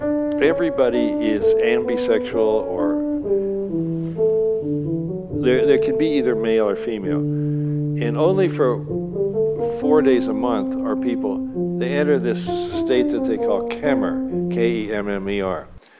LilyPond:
\new Staff \with { instrumentName = "tuba" } { \time 4/4 \tempo 4 = 130 d'4 cis'4 d'4 a4 | b4 cis'4 d'4 g4 | e4 a4 d8 e8 fis8 d8 | a2.~ a16 d8.~ |
d2.~ d16 f8 g16~ | g16 a8 ais8 c'2~ c'8.~ | c'4 f2 f'8 e'8 | d'8 c'8 ais4 c'4 f4 | }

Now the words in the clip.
everybody is ambisexual or there, there can be either male or female. And only for four days a month are people they enter this state that they call Kemmer, K E M M E R.